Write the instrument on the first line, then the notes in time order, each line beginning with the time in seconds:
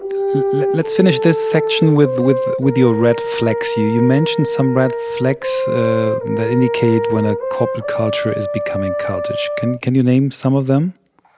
horn
0.00 G4
0.81 A4
2.02 C5
2.61 A#4
5.40 C5
6.20 A#4
7.39 C5
7.81 D5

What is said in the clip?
let's finish this section with with with your red flags. You you mentioned some red flags uh, that indicate when a corporate culture is becoming cultish. Can can you name some of them?